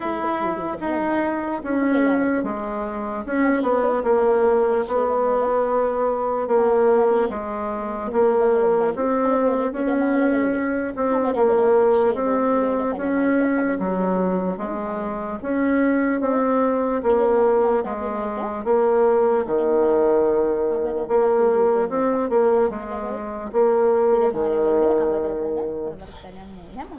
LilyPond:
\new Staff \with { instrumentName = "bassoon" } { \time 4/4 \tempo 4 = 74 e'4 dis'4 cis'4 gis4 | cis'8 b8 ais4 b2 | ais4 gis4 ais4 c'4 | cis'4. c'8 ais4 c'4 |
cis'4 fis4 gis4 cis'4 | c'4 ais4 gis4 ais4 | dis2 ais4 c'8 ais8 | gis4 ais4 dis2 | }